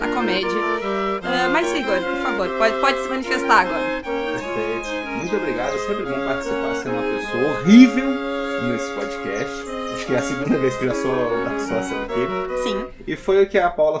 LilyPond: <<
  \new Staff \with { instrumentName = "oboe" } { \time 4/4 \tempo 4 = 149 ais'8 c''8 d''4 e''4 f''4 | g''4 f''4 e''2 | f''8 g''8 gis''4 g''4 gis''4~ | gis''2 dis''4 f''4 |
fis''4 gis''2 f''4~ | f''1 | dis''4 f''4 dis''4 cis''4~ | cis''4 fis''4 e''4 dis''4 | }
  \new Staff \with { instrumentName = "violin" } { \time 4/4 f'4 ais'2 c''4 | cis''8 c''4 ais'8 c''2 | ais'4 c''4 cis''2 | c''8 ais'8 c''2 cis''4~ |
cis''4 gis'4 c''4 cis''4~ | cis''1 | dis''4 cis''4 c''4 gis'4 | fis'8 gis'8 ais'8 b'8 cis''8 ais'8 b'4 | }
  \new Staff \with { instrumentName = "clarinet" } { \time 4/4 d'8 dis'8 f'4 g'4 c'8 f'8~ | f'8 e'8 f'4 g'2 | f'4 dis'4 cis'8 dis'8 f'4 | dis'8 cis'8 dis'4 gis'2 |
cis'4 dis'4 gis'2~ | gis'1~ | gis'2. e'8 dis'8 | cis'2 fis'2 | }
  \new Staff \with { instrumentName = "bassoon" } { \time 4/4 ais,4 ais8 a8 g4 f4 | ais8 c'8 cis'4 c'2 | cis'4 c'4 ais4 gis4~ | gis2. cis'4 |
ais4 c'4 gis4 cis'4~ | cis'1 | c'4 cis'4 gis4 cis'8 b8 | ais8 gis8 fis8 gis8 ais8 fis8 b4 | }
>>